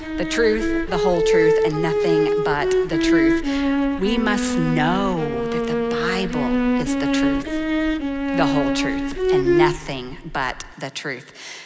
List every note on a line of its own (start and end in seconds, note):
0.00 0.57 D#4
0.58 0.87 E4
0.88 1.14 G#4
1.14 1.71 A4
1.71 2.57 G#4
2.58 2.86 F#4
2.90 3.42 E4
3.42 3.99 C#4
4.03 5.17 B3
5.17 6.30 A#3
6.30 6.85 B3
6.85 7.42 C#4
7.45 7.99 D#4
7.99 9.14 C#4
9.16 9.44 F#4
9.44 9.72 F4